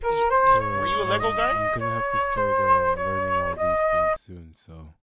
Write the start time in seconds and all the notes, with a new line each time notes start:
0.02 A#4
0.30 C5
0.59 C#5
1.19 D#5
1.79 C#5
2.36 C5
2.95 C#5
3.56 D#5